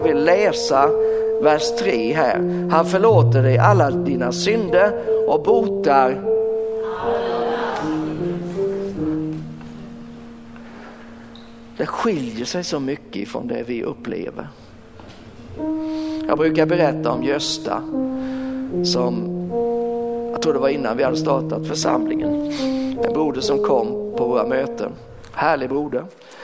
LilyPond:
\new Staff \with { instrumentName = "tuba" } { \time 4/4 \tempo 4 = 77 ais4 a4 ais4 f4 | ais,4 f4 ais8 a8 g4 | a4 ais4 dis8 f8 g8 dis8 | ais1~ |
ais1 | dis'4 dis4 dis'4 c'4 | f4 ais2 dis4 | dis'8 d'8 c'8 ais8 gis4 ais4 | }